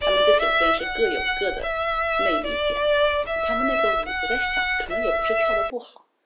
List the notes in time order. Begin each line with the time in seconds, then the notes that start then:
0.01 D5
0.39 E5
0.79 F#5
1.62 E5
2.43 D5
3.26 E5
4.05 F#5
4.89 E5